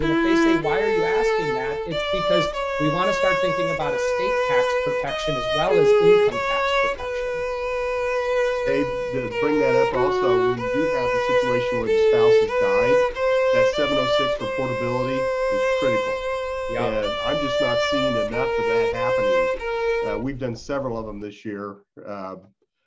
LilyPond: \new Staff \with { instrumentName = "violin" } { \time 4/4 \tempo 4 = 95 e'4 a'2 d''4 | cis''2 b'2 | dis''4 gis'4 cis''4 b'4~ | b'2~ b'8. ais'4 fis'16~ |
fis'8. b'2 a'4 b'16~ | b'8. c''4 d''4 c''4~ c''16~ | c''2. d''4~ | d''4 ais'4 c''4 ais'4 | }